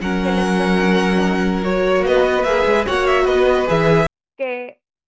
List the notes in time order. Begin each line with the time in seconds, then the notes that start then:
0.00 F#3 C#4 A#4 F#5
1.63 F#4 C#5
2.03 B3 B4 D#5
2.43 A#3 G#4 E5
2.65 G#3
2.86 A#3 F#4 C#5 F#5
3.06 E5
3.24 B3 B4 D#5
3.67 E3 G#4 E5